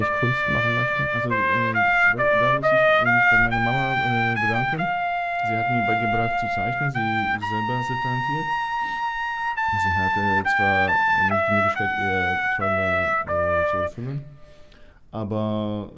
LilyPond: \new Staff \with { instrumentName = "trumpet" } { \time 4/4 \tempo 4 = 138 d''2. c''4 | f''4 d''4 dis''4 f''4 | g''2 gis''8 g''8 f''4~ | f''1 |
g''4 ais''2.~ | ais''2 a''2 | g''4 a''4 e''4 fis''4~ | fis''4 e''4. d''4. | }